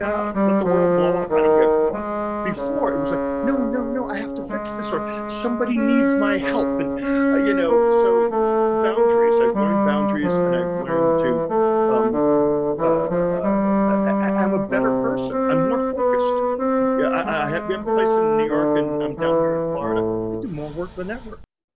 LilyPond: \new Staff \with { instrumentName = "bassoon" } { \time 4/4 \tempo 4 = 94 gis8 g8 f4 dis4 gis4 | cis2. gis4~ | gis4 cis'4 cis4 cis'4 | ais4 a4 ais4 g4 |
f4 e4 a4 d4 | e8 f8 g2 c4 | c'4 b4 c'4 gis4 | a4 d4 e4 a,4 | }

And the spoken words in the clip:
out. Let the world blow up. I don't give a fuck. Before it was like, no, no, no, I have to fix this, or somebody needs my help, and uh, you know, so boundaries. I've learned boundaries, and I've learned to. Um, uh, uh, I'm a better person. I'm more focused yeah, I, I have, we have a place in New York, and I'm down here in Florida. I do more work than ever.